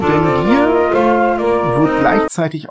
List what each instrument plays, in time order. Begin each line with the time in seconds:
0.00 double bass D4, clarinet F4, saxophone A4, flute D5
0.23 double bass C4
0.45 double bass A#3, saxophone A#4
0.71 flute D#5
0.91 double bass A3, saxophone C5, flute F5
1.37 double bass A#3, saxophone A#4, flute D5
1.83 double bass C4, clarinet D#4, flute D#5
2.07 saxophone A4